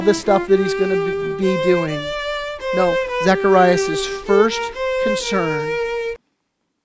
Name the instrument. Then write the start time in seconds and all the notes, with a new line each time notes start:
violin
0.00 E4
0.25 F4
0.47 G4
1.42 C5
1.88 D5
2.60 C5
3.07 B4
3.29 G4
4.26 A4
4.48 A#4
4.74 C5
5.20 A#4